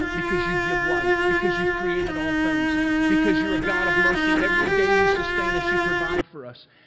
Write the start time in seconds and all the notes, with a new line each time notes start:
0.00 F4
2.07 D#4
3.63 F4
4.14 D#4
4.40 F4
4.66 G4
5.15 F4